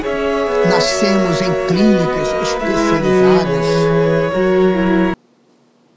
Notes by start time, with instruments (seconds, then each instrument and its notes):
0.00 viola G#4, violin C#5 E5
0.06 cello C#4
0.46 cello B3
0.86 cello A#3, viola F#4
1.73 cello B3, violin B4 D#5
2.18 cello A#3
2.59 cello G#3, viola E4, violin E5
2.99 cello F#3, viola F#4, violin D#5
3.44 cello E3, viola G#4, violin C#5
4.31 cello F#3, viola F#4, violin A#4
4.74 viola E4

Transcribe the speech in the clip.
Nascemos em clínicas especializadas.